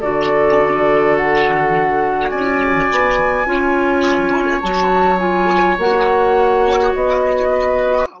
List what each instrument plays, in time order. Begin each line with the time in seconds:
0.00 bassoon D3, clarinet F#4, oboe A4, flute D5
1.16 flute F#5
2.29 bassoon C#4, oboe D5, flute G#5
2.91 bassoon B3
3.45 bassoon C#4, clarinet F4, oboe C#5
4.61 bassoon F#3, clarinet F#4, flute A5
5.19 clarinet F4, flute G#5
5.77 bassoon A#3, clarinet F#4, flute F#5
6.95 bassoon B3, flute D#5
7.49 oboe B4